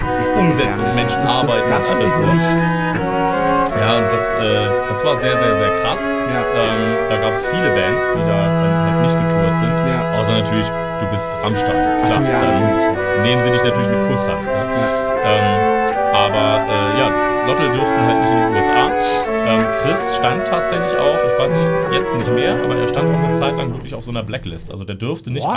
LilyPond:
<<
  \new Staff \with { instrumentName = "flute" } { \time 4/4 \tempo 4 = 81 b'4 fis''4 dis''4 gis''4 | fis''4 e''4 dis''2 | e''2 dis''4 e''4~ | e''2.~ e''8 fis''8~ |
fis''8 e''4 d''2 e''8~ | e''8 fis''4 g''8 a''2 | g''4 fis''4 e''4 fis''8 e''8 | d''4 cis''4 b'2 | }
  \new Staff \with { instrumentName = "flute" } { \time 4/4 fis'2 b'2 | ais'8 c''8 cis''4 b'4 dis''4 | cis''2 b'2~ | b'1 |
a'8 g'8 a'8 b'2 c''8~ | c''4. d''8 e''8 d''4. | a'4. b'8 cis''2~ | cis''8 b'4 ais'8 fis'4 gis'4 | }
  \new Staff \with { instrumentName = "cello" } { \time 4/4 dis'4 cis'4 fis'4 e'8 dis'8 | cis'4 fis'2 a'4 | gis'4 g'4 fis'4 gis'4~ | gis'2.~ gis'8 dis'8~ |
dis'8 e'4 fis'4 g'4.~ | g'8 a'4 g'4. fis'4 | e'4 fis'8 gis'8 a'8 g'8 fis'4~ | fis'4 g'8 fis'16 e'16 d'4 e'4 | }
  \new Staff \with { instrumentName = "double bass" } { \time 4/4 b4 ais4 b4 e4 | fis8 gis8 ais4 b4 c'4 | cis'8 b8 ais4 b4 e4~ | e2.~ e8 b8~ |
b8 c'4 b4 g4 c'8~ | c'8 b8 a8 b8 cis'8 d'4. | cis'4 d'4 a4 ais4 | b4 e8 fis8 b,4 e4 | }
>>